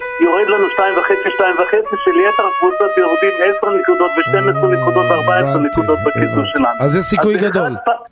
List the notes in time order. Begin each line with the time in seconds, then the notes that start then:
0.00 B4
1.84 C#5
2.69 D#5
3.62 E5
4.54 D#5
5.45 E5